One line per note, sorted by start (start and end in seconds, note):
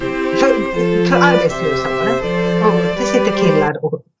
0.00 0.73 C4
0.00 0.72 E4
0.00 0.71 G4
0.00 1.10 C5
0.74 1.48 F3
0.74 1.48 F4
0.74 1.09 A4
1.09 1.46 B4
1.09 1.47 D5
1.48 2.22 C3
1.48 2.20 G4
1.48 2.96 C5
1.48 2.22 E5
2.20 2.95 F3
2.20 2.94 A4
2.20 3.68 D5
2.94 3.68 G3
2.94 3.68 G4
2.94 3.32 B4
3.32 3.68 C5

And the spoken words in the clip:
för, för arbetslösa var det. Och det sitter killar, och